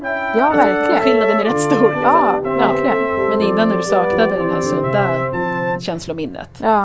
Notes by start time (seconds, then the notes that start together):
0.00 C#4 E4 E5 G5
0.50 D4 A4 D5 F#5
0.98 A3 C#5 E5
1.43 D3 F4 A4 D5
1.93 B3 D4 G4
2.43 C4 E5
2.69 B3
2.87 A3 A4
3.16 G3
3.39 F3 D5
3.86 G3 B3 G4
4.11 F3
4.36 E3 C4
4.62 D3
4.82 C3 E5
5.32 F3 C5 A5